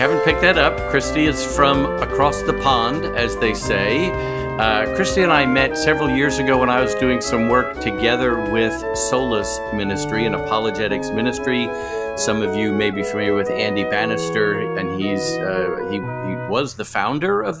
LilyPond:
<<
  \new Staff \with { instrumentName = "trumpet" } { \time 4/4 \tempo 4 = 116 f''2 e''4 d''4~ | d''2. c''4~ | c''4 dis''4 f''4 g''4 | gis''4 dis''4 e''4 fis''4 |
gis''4 a''2 fis''4~ | fis''4 gis''2. | fis''4 e''4 dis''4 cis''4~ | cis''4 dis''4 cis''8 b'4. | }
  \new Staff \with { instrumentName = "horn" } { \time 4/4 c''4 d''4. c''4. | b'2. g'4~ | g'4 c''4. ais'4. | gis'4 c''4 cis''4 b'4~ |
b'4 cis''2 a'4~ | a'4 gis'2 cis''4 | fis'4 gis'4 dis'4 gis'4 | fis'1 | }
  \new Staff \with { instrumentName = "trombone" } { \time 4/4 a'4 g'2 a'4 | g'2~ g'8 f'8 dis'4~ | dis'4 g'4 f'4 dis'8 d'8 | dis'4 gis'2 fis'4 |
e'2. d'4~ | d'4 dis'4 e'2 | dis'8 cis'8 b2. | ais4 b4 ais4 dis'4 | }
  \new Staff \with { instrumentName = "tuba" } { \time 4/4 a4 b4 c'4 f4 | g2. c4~ | c4 c'4 d'4 dis'4 | c'4 gis4 cis'4 dis'4 |
e'4 a2 d4 | cis'4 c'4 cis'8 b8 a8 gis8 | a4 gis4 fis4 e4~ | e4 dis8 e8 fis4 b,4 | }
>>